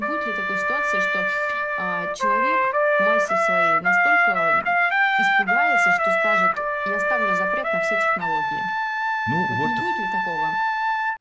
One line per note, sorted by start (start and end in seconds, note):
0.00 2.19 D5
2.19 2.72 C5
2.72 3.27 D5
3.28 3.82 E5
3.84 4.34 F5
4.34 4.62 E5
4.65 4.90 F5
4.90 5.45 G5
5.46 5.98 F5
5.98 6.53 E5
6.55 7.63 D5
7.63 8.18 E5
8.20 11.17 A5